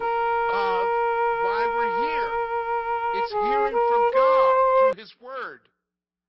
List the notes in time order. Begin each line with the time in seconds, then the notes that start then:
0.00 A#4
3.29 G#4
3.71 A#4
4.11 C5